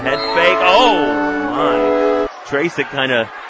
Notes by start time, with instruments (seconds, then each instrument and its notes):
0.00 tuba C#4, trombone E4, viola A4, clarinet E5
0.75 tuba D4, trombone D4, clarinet F#5
1.35 trombone C#4
1.53 trombone B3, viola G#4, clarinet E5